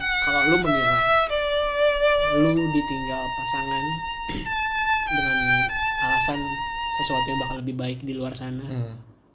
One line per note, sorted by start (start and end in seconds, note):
0.00 0.63 F#5
0.65 1.29 E5
1.29 2.56 D5
2.56 4.45 A#5
4.45 5.07 A5
5.07 5.69 G5
5.69 6.32 A5
6.33 7.57 A#5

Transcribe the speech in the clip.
kalau lu menilai lu ditinggal pasangan dengan alasan sesuatu yang bakal lebih baik di luar sana, Hmm.